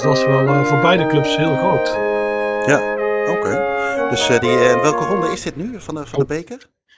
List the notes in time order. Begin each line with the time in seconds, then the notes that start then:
0.00 C4 G4 C5 D#5
0.45 D4 F4 A#4 F5
0.96 D#4 G5
1.21 D4
1.43 C4 C5
1.69 A#3
1.92 G#3 G#5
2.97 G#4 D#5
3.47 C#4 C#5 F5
3.94 A#3 C#4 F#5
4.19 D#4
4.41 A3 F4 C5 D#5
4.89 A#3 A#4 C#5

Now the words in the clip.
dat is wel voor beide clubs heel groot. Ja, Oké. Dus uh, die, en welke ronde is dit nu van de, van de oh. beker?